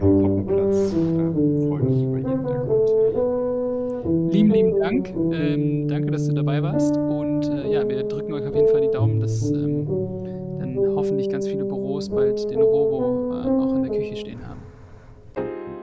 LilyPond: \new Staff \with { instrumentName = "tuba" } { \time 4/4 \tempo 4 = 134 g,4 g4 e4 d4 | c4 c'8 b8 a4 b4~ | b4 e4 a8 g8 fis8 e8 | d2. d'4~ |
d'4 gis2 a4 | a,4 d4 fis2 | g2. gis4 | a4 b4 c'4 gis4 | }